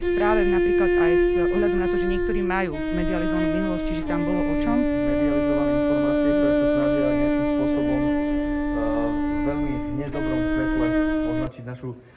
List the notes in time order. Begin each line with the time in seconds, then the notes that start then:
0.02 F4
2.72 D#4
4.05 D4
10.13 D#4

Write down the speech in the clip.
práve napríklad aj s ohľadom na to, že niektorí majú medializovanú minulosť, čiže tam bolo o čom? Medializované informácie, ktoré sa snažia nejakým spôsobom uh, veľmi v nedobrom svetle označiť našu